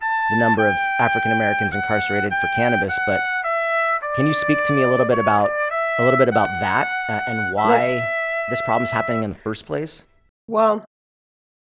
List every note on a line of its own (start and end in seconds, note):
0.00 0.57 A5
0.57 1.71 G5
1.71 2.28 F#5
2.30 2.87 G5
2.88 3.43 F#5
3.43 4.00 E5
4.01 5.11 D5
5.11 5.39 C#5
5.43 5.70 D5
5.70 6.27 E5
6.31 7.56 F#5
7.56 9.28 E5